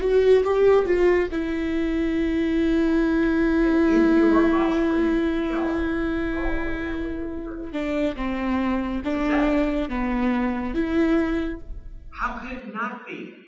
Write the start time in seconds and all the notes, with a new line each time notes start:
0.00 F#4
0.44 G4
0.85 F4
1.31 E4
7.72 D4
8.15 C4
9.04 D4
9.89 B3
10.74 E4